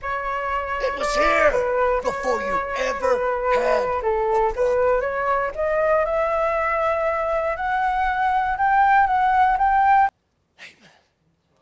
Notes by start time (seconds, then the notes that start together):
0.01 C#5
0.99 D5
1.51 B4
2.03 C#5
3.00 B4
4.02 A4
4.55 B4
5.01 C#5
5.55 D#5
6.05 E5
7.56 F#5
8.57 G5
9.06 F#5
9.58 G5